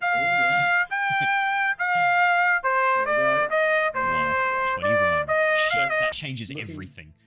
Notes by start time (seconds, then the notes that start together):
0.01 F5
0.90 G5
1.78 F5
2.63 C5
3.05 D5
3.50 D#5
3.94 C5
4.81 D5
5.27 D#5
5.70 F5
5.89 D#5